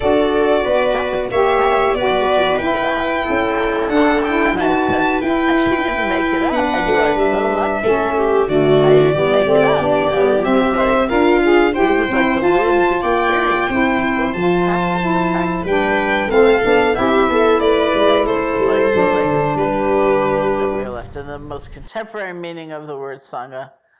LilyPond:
<<
  \new Staff \with { instrumentName = "violin" } { \time 4/4 \tempo 4 = 92 d''2 e''4 d''4 | g''2 fis''8 g''8 a''4 | g''2 fis''4 e''4~ | e''4 d''2. |
e''4 f''4 g''4 a''4 | g''2 a''2 | g''4 f''4 e''4 d''4 | c''2 b'2 | }
  \new Staff \with { instrumentName = "viola" } { \time 4/4 a'4 b'4 cis''4 b'4~ | b'4 a'2 b'4~ | b'1 | a'8 g'8 fis'4 g'2~ |
g'4 f'4 c''2 | d''4 c''2. | b'4 a'4 g'8 a'8 b'4 | a'2 g'2 | }
  \new Staff \with { instrumentName = "saxophone" } { \time 4/4 fis'2 g'4 fis'4 | e'2 d'8 e'8 fis'4 | e'2 d'2 | cis'4 a4 b8 c'8 d'8 b8 |
c'8 c''8 ais'8 gis'8 g'8 e'8 f'4~ | f'4 e'4 f'4 e'4 | d'4 c'8 d'8 e'2~ | e'4 d'2. | }
  \new Staff \with { instrumentName = "tuba" } { \time 4/4 d'4 b4 ais4 b4 | e'4 cis'4 d'4 dis'4 | e'2 b8 a8 g4 | a4 d4 g8 a8 b8 g8 |
c'4 d'4 e'8 c'8 f'4 | ais4 c'4 f2 | g4 a8 b8 c'8 b8 a8 gis8 | a8 g8 fis8 d8 g2 | }
>>